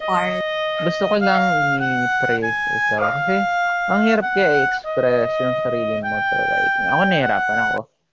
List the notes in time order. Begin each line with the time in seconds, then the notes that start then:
0.00 D#5
1.20 F5
1.79 F#5
2.41 G#5
2.99 F5
4.20 F#5
4.83 D#5
6.02 G5
7.21 F#5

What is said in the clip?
part. Gusto ko lang i-praise ito. Kasi, ang hirap kaya i-express yung sarili mo through writing. Ako nahirapan ako.